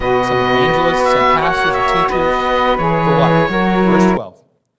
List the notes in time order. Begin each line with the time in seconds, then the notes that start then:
0.00 B2 F#4 B4 D#5
0.71 B3
1.04 E5
1.39 A#3 C#5 F#5
1.73 E5
2.09 B3 B4 D#5
2.77 E3 G#4 C#5
3.48 F#3 F#4 A#4
3.82 E4